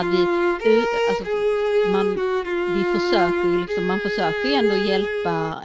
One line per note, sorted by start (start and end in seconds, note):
0.00 0.59 F4
0.59 1.21 A#4
1.24 2.16 G#4
2.16 2.44 F#4
2.44 3.67 F4
3.67 5.50 G#4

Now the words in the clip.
att vi, alltså man, vi försöker ju liksom, man försöker ju ändå hjälpa